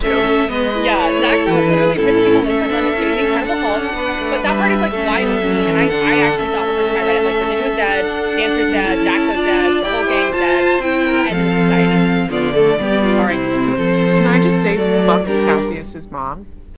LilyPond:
<<
  \new Staff \with { instrumentName = "violin" } { \time 4/4 \tempo 4 = 122 e''4 dis''4 cis''4 b'4 | a'4 e''2 fis''4~ | fis''4 e''2. | fis''4 e''2. |
fis''2 a''2 | g''4 a''4 g''4 f''4~ | f''4 d''2 c''4~ | c''2 d''4 ais'4 | }
  \new Staff \with { instrumentName = "violin" } { \time 4/4 a'4 b'4. a'4 gis'8 | e'4 a'2. | b'2 a'2~ | a'1~ |
a'2. d''4~ | d''8 c''2 ais'8 a'4~ | a'4 f'8 a'8 g'8 f'8 e'4 | a'2. g'4 | }
  \new Staff \with { instrumentName = "viola" } { \time 4/4 cis'4 b8 e'2~ e'8 | cis'4. d'8 e'8 cis'8 d'4~ | d'2 cis'8 b8 cis'4 | d'4 cis'2. |
d'2 e'4 f'4 | g'4 f'4 e'4 c'4~ | c'4 b8 a8 b4 c'4~ | c'2 a4 d'4 | }
  \new Staff \with { instrumentName = "cello" } { \time 4/4 a4 gis4 a4 e4 | a,4 a8 b8 cis'8 a8 d'8 cis'8 | b8 a8 g4 a8 g8 fis8 e8 | d4 a2. |
d'2 cis'4 d'4 | e'4 f'4 c'4 f4~ | f4 d4 g4 c4 | f2 fis4 g4 | }
>>